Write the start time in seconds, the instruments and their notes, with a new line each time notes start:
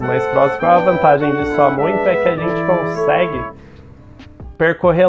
0.00 tuba A3, trombone A4, horn C5, trumpet F#5
0.59 tuba B3, trombone D4, horn B4, trumpet G5
0.88 tuba C#4, trombone E4
1.18 tuba D4, trombone F#4, horn A4, trumpet F#5
1.50 trombone E4
1.76 tuba G#3, trombone D4, horn B4, trumpet E5
2.09 trombone B3
2.36 tuba E3, trombone E4, horn A4, trumpet D5
2.68 horn G#4
2.94 tuba A3, horn A4, trumpet C#5